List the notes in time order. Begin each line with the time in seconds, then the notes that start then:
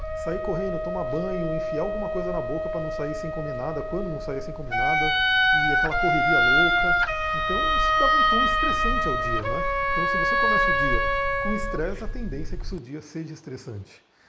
0.00 D#5
4.71 F#5
5.90 F5
7.06 D#5
9.43 C#5